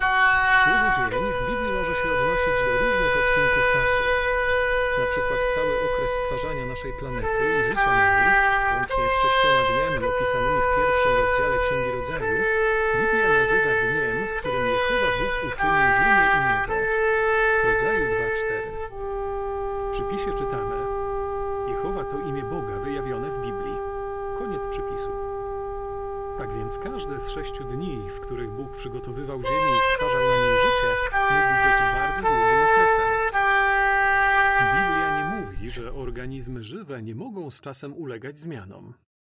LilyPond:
\new Staff \with { instrumentName = "oboe" } { \time 4/4 \tempo 4 = 54 fis'4 b'2.~ | b'2~ b'8 a'8 g'4 | c''4 b'2 a'4~ | a'4 b'4 g'4 a'4~ |
a'4 g'2.~ | g'1~ | g'2~ g'8 c''8 b'4 | g'4 a'4 g'2 | }